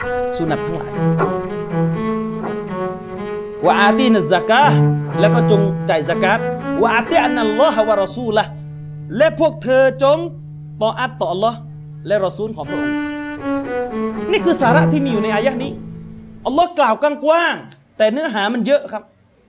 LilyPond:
\new Staff \with { instrumentName = "double bass" } { \time 4/4 \tempo 4 = 123 b4 gis4 e8 fis8 gis8 e8 | a4 gis8 fis4 gis4 a8~ | a4. d4 e4.~ | e8 a8 b8 cis'8 a8 d'4.~ |
d'8 d2.~ d8~ | d1~ | d2 d'4. cis'8 | b8 a8 gis8 fis8 e4 a4 | }